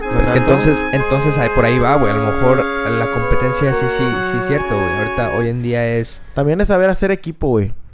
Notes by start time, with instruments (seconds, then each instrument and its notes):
0.00 bassoon C4, clarinet D#4, trumpet G#4, oboe G#5
0.92 bassoon G#3, clarinet G#4, trumpet C5
1.86 bassoon C#4, trumpet C#5, oboe F5
3.19 bassoon B3
3.65 bassoon A#3, clarinet F#4, oboe F#5
4.09 bassoon F#3
4.57 bassoon C#3, oboe G#5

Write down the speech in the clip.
O sea, pero es que entonces, entonces ahí por ahí va, güey. A lo mejor la competencia sí, sí, sí, cierto, güey. Ahorita, hoy en día es... También es saber hacer equipo, güey.